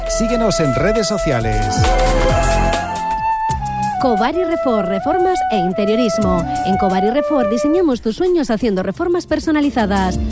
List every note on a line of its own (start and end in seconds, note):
0.00 1.41 E5
1.41 2.12 F#5
2.14 2.85 G#5
2.86 3.57 A5
3.59 3.92 G#5
3.92 4.28 F#5
4.32 4.99 E5
4.99 5.70 F#5
5.71 6.42 E5
6.43 7.14 F#5
7.14 7.85 D5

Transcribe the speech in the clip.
Síguenos en redes sociales. Covari Refor, reformas e interiorismo. En Covari Refor diseñamos tus sueños haciendo reformas personalizadas.